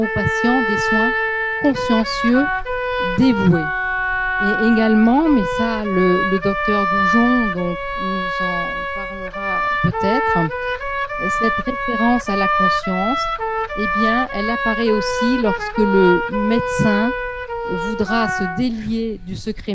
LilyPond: \new Staff \with { instrumentName = "oboe" } { \time 4/4 \tempo 4 = 103 a'2. b'8 cis''8 | fis'8 b'4 ais'8 fis'2~ | fis'4 b'4 cis''4 d''4~ | d''4 cis''2. |
d''4 a'4 b'8 cis''8 d''4 | cis''4 d''4 e''4 a'8 d''8~ | d''8 cis''4 b'4 ais'16 gis'16 ais'4 | b'2 ais'4 fis'4 | }